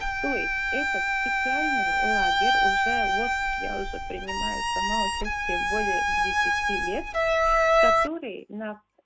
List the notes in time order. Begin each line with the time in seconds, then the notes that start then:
0.00 G5
4.27 A#5
5.24 G#5
7.13 E5